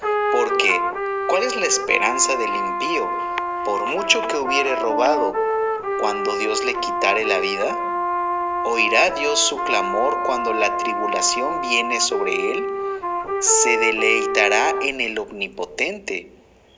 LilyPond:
\new Staff \with { instrumentName = "trombone" } { \time 4/4 \tempo 4 = 129 gis'4 g'8 f'8 g'2 | f'1~ | f'8 e'4 f'8 e'8 d'4 a'8~ | a'8 g'2 f'4 g'8~ |
g'8 f'2. e'8~ | e'8 f'2.~ f'8~ | f'2 g'2 | f'8 g'8 a'4 g'2 | }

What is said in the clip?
Porque, ¿cuál es la esperanza del impío? Por mucho que hubiere robado, cuando Dios le quitare la vida, ¿Oirá Dios su clamor cuando la tribulación viene sobre él? ¿Se deleitará en el omnipotente?